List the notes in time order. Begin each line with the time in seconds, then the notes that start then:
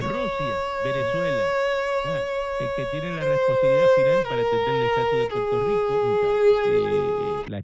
0.00 C#5
3.20 C5
4.24 A#4
5.29 G#4